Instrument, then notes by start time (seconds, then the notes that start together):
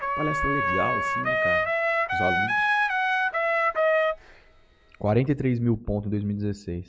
trumpet
0.00 C#5
1.24 D#5
1.65 E5
2.09 F#5
2.48 G#5
2.89 F#5
3.33 E5
3.75 D#5